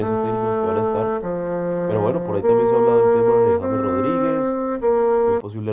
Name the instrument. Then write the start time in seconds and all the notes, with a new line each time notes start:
bassoon
0.00 A3
1.22 F3
2.41 A#3
3.59 C4
4.80 A#3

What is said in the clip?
esos técnicos que van a estar. Pero bueno, por ahí también se ha hablado del tema de James Rodríguez, de un posible